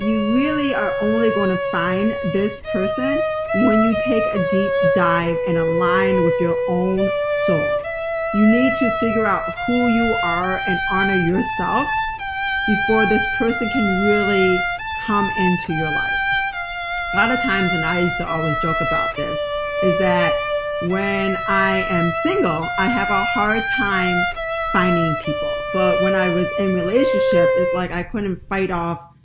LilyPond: \new Staff \with { instrumentName = "violin" } { \time 4/4 \tempo 4 = 69 cis''2. dis''4 | e''8 dis''8 cis''4 b'2 | d''4 e''2 f''4 | g''4 a''4 g''4. f''8~ |
f''4 a''4 g''4 f''4~ | f''4 e''4 d''2 | e''2 f''4 g''8 f''8 | e''4 d''2 c''4 | }